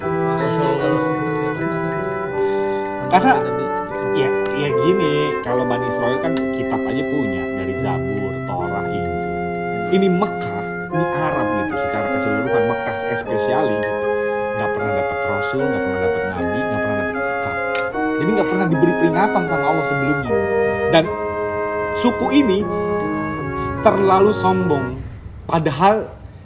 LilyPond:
<<
  \new Staff \with { instrumentName = "trumpet" } { \time 4/4 \tempo 4 = 77 b'1 | a'4 b'4 c''4 d''4 | e''2. f''4~ | f''2 gis''4 f''4 |
g''4 gis''2 f''4 | fis''4 gis''4 f''4 fis''4 | gis''8 fis''8 f''4 dis''4 c''4~ | c''4 cis''4. b'8 ais'4 | }
  \new Staff \with { instrumentName = "horn" } { \time 4/4 g'8 a'8 b'8 a'8 g'2 | a'4 g'4 fis'4 g'4~ | g'2. gis'4~ | gis'2 c''4 cis''4~ |
cis''4 c''2 cis''4~ | cis''4 dis''4 cis''8 c''8 ais'4 | gis'2 ais'4 gis'4~ | gis'2 fis'8 f'8 fis'4 | }
  \new Staff \with { instrumentName = "trombone" } { \time 4/4 e'4 fis'4 e'4 d'4~ | d'2 c'4 d'4 | c'1~ | c'2 f'4 gis'4 |
ais'4 dis'4 gis'2 | ais'4 gis'2 fis'4 | dis'4 cis'4 ais4 dis'4~ | dis'4 gis4 cis'2 | }
  \new Staff \with { instrumentName = "tuba" } { \time 4/4 e4 dis4 e8 fis8 g4 | fis4 g4 a4 b4 | c'2 c4 f4~ | f2 f'8 dis'8 cis'8 c'8 |
ais4 gis2 cis'4 | c'8 ais8 c'4 cis'4 dis'4 | c'4 cis'4 g4 gis4~ | gis8 fis8 f8 dis8 cis4 fis4 | }
>>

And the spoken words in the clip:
Rasul mau berbelok ke sana sama Karena- Nabi. Ya, ya gini, kalau Bani Israel kan kitab aja punya dari Zabur, Torah, Injil. Ini Mekah, ini Arab gitu, secara keseluruhan Mekah especially gitu, nggak pernah dapat Rasul, nggak pernah dapat Nabi, nggak pernah dapat kitab. Jadi nggak pernah diberi peringatan sama Allah sebelumnya memang. Dan suku ini terlalu sombong, padahal